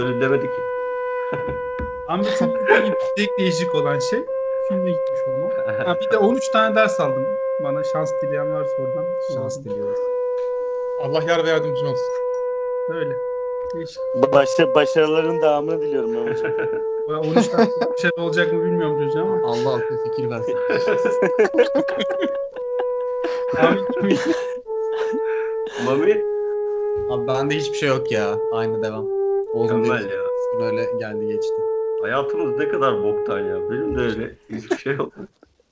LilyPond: \new Staff \with { instrumentName = "horn" } { \time 4/4 \tempo 4 = 56 b'2 c''4 b'4 | c''1~ | c''4 b'2.~ | b'4 c''4 ais'8 a'4. |
b'4 a'2 b'4 | cis''4 b'2 a'4 | gis'2 a'4 g'8 a'8 | b'4 a'4 gis'2 | }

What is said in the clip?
öyle demedi ki. Ahmet'in dediği gibi tek değişik olan şey filme gitmiş olma. Ha, bir de 13 tane ders aldım. Bana şans dileyen varsa oradan. Şans diliyoruz. Allah yar ve yardımcın olsun. Öyle. Başa, başarıların devamını diliyorum Mehmet'ciğim. 13 tane başarı olacak mı bilmiyorum çocuğa ama. Allah akıl fikir versin. Mami? Abi bende hiçbir şey yok ya. Aynı devam. Oğlum Mükemmel ya. Gün öyle geldi geçti. Hayatımız ne kadar boktan ya. Benim de öyle hiçbir şey yok.